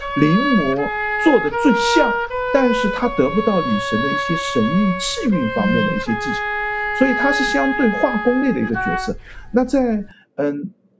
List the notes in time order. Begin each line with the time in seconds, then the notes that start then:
0.00 C#5
0.77 G#4
1.51 A#4
2.30 B4
3.01 C#5
5.31 C5
6.06 G#4
8.73 F#4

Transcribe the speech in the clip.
临摹做的最像，但是他得不到李神的一些神韵气韵方面的一些技巧，所以他是相对画工类的一个角色。那在嗯